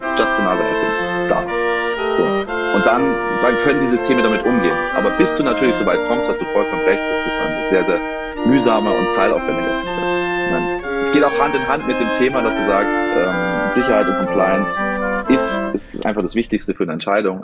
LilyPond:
<<
  \new Staff \with { instrumentName = "oboe" } { \time 4/4 \tempo 4 = 122 c''2. d''4 | dis''4 f''4 d''2 | c''4 d''4 dis''4 f''4~ | f''4 g''2.~ |
g''4 ais''2 g''4 | a''2 f''4 g''4 | gis''4 g''4 f''2 | e''4 d''2 c''4 | }
  \new Staff \with { instrumentName = "oboe" } { \time 4/4 g'4 a'2 ais'4~ | ais'4 c''4 ais'2 | c''4 g'2 c''4 | ais'1~ |
ais'2 d''4 c''4~ | c''2 cis''2 | c''4 ais'8 a'4. g'4~ | g'4 a'4 g'8 f'8 e'4 | }
  \new Staff \with { instrumentName = "horn" } { \time 4/4 e'2 f'2 | g'4 f'2.~ | f'2 dis'2 | d'4 dis'2.~ |
dis'4 f'2 e'4 | f'2 gis'4 ais'4 | dis'4 e'4 f'4 d'4 | c'2 b4 c'8 e'8 | }
  \new Staff \with { instrumentName = "bassoon" } { \time 4/4 c'4 a4 f4 ais4 | a8 g8 a4 ais2 | a4 b4 c'8 ais8 gis8 f8 | ais4 dis2. |
dis'4 d'4 ais4 c'4 | f2 cis'4 ais4 | c'4 cis'4 d'4 b4 | c'4 f4 g4 a8 g8 | }
>>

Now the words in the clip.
just another asset dar. So. Und dann, dann können die Systeme damit umgehen. Aber bis du natürlich so weit kommst, hast du vollkommen recht, ist das ein sehr, sehr mühsamer und zeitaufwendiger Prozess. Meine, es geht auch Hand in Hand mit dem Thema, dass du sagst, ähm, Sicherheit und Compliance ist, ist einfach das Wichtigste für eine Entscheidung.